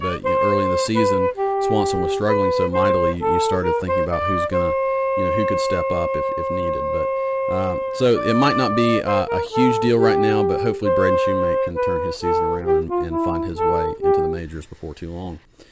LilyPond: \new Staff \with { instrumentName = "saxophone" } { \time 4/4 \tempo 4 = 133 d''8 c''4. b'4 g'4~ | g'4 b'4 c''4 a'4 | ais'8 c''8 d''4 c''2~ | c''1~ |
c''2 d''2 | c''8 ais'8 a'4 g'2 | c''2 b'4 a'4 | g'8 f'8 e'4 a'4 g'4 | }